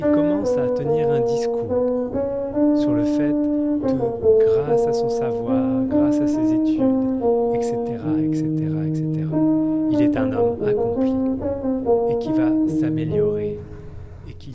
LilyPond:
\new Staff \with { instrumentName = "tuba" } { \time 4/4 \tempo 4 = 142 d'4 b4 ais2 | b4 cis'4 d'2~ | d'4 c'8 ais8 a4 ais4~ | ais4 c'4 d'4 dis'4 |
c'4 ais2 dis4~ | dis2 dis'4. d'8 | c'8 ais8 gis8 ais8 c'4 cis'8 c'8 | ais4 dis'4 dis4 gis4 | }